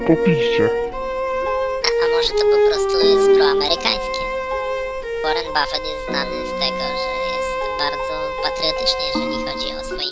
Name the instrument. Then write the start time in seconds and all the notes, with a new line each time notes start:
viola
0.00 A#4
0.92 C5
1.82 A#4
2.29 G#4
2.74 G4
3.66 C5
5.02 A#4
5.45 C5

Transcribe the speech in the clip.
po piździe. A, a może to po prostu jest proamerykańskie? Warren Buffett jest znany z tego, że jest bardzo patriotyczny, jeżeli chodzi o swoje